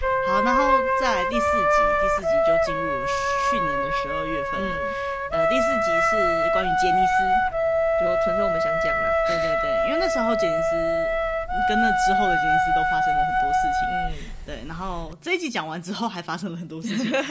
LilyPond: \new Staff \with { instrumentName = "flute" } { \time 4/4 \tempo 4 = 136 c''2. d''4~ | d''4 e''4 cis''2~ | cis''1 | e''2. fis''4~ |
fis''4 e''2.~ | e''1~ | e''2 fis''2~ | fis''1 | }